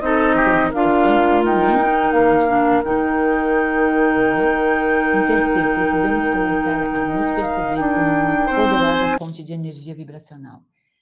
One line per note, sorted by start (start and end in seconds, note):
0.00 0.71 C4
0.00 0.72 D#4
0.00 0.36 A4
0.00 0.71 D#5
0.36 0.69 G4
0.69 1.44 D4
0.69 1.78 F4
0.69 8.46 A#4
0.69 1.44 F5
1.44 2.12 D#4
1.44 2.12 G5
1.78 2.47 D#4
2.12 2.83 A#3
2.12 2.82 F5
2.47 2.83 D4
2.84 7.07 D#3
2.84 9.18 D#4
2.84 7.41 G5
7.07 7.77 D#4
7.41 7.76 F5
7.76 8.50 D4
7.76 8.82 G5
8.46 9.18 C4
8.46 9.17 C5
8.83 9.18 G#5